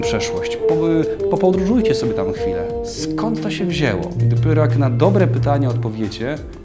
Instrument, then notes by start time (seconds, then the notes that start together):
tuba
0.00 A#3
0.59 A3
1.17 G3
1.78 A3
2.37 A#3
2.98 D#3
3.58 F3
4.14 A#2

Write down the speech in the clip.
przeszłość, po, popodróżujcie sobie tam chwilę. Skąd to się wzięło? I dopiero jak na dobre pytanie odpowiecie,